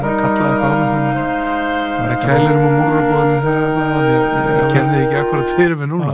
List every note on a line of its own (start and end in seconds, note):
0.00 1.13 G3
0.00 2.28 D#4
0.00 1.14 A#4
0.00 0.58 D#5
0.58 3.41 F5
1.14 2.28 G#3
1.14 2.27 C5
2.28 3.40 A#3
2.28 3.41 D4
2.28 5.67 A#4
3.40 5.66 D#3
3.40 5.11 D#4
3.40 5.67 G5
5.11 5.67 F4